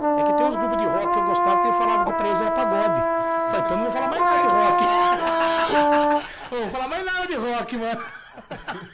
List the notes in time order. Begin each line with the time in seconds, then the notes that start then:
0.00 D4
0.52 E4
1.03 F4
2.08 E4
4.17 F4
5.18 E4
5.71 D4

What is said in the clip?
É que tem uns grupos de rock que eu gostava que ele falava que pra eles era pagode. Falei, então não vou falar mais nada de rock. Não vou falar mais nada de rock, mano.